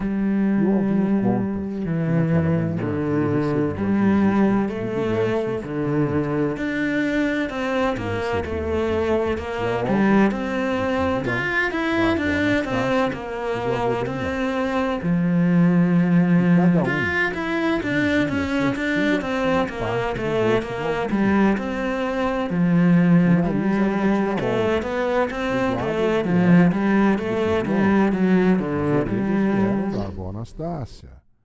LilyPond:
\new Staff \with { instrumentName = "cello" } { \time 4/4 \tempo 4 = 64 g2 e4 d4 | g4 a4 d4 d'4 | c'8 ais8 a4 ais8 g8 c'4 | f'8 e'8 d'8 c'8 ais4 c'4 |
f2 f'8 e'8 d'8 cis'8 | d'8 c'8 ais8 a8 ais8 g8 c'4 | f4 g4 a8 b8 c'8 a8 | f8 g8 a8 g8 fis8 d8 g4 | }